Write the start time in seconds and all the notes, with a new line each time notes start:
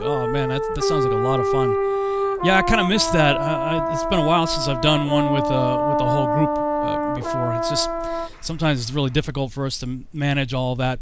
0.00 A4
0.78 G4
2.39 F4
2.92 E4
5.06 D4
7.23 E4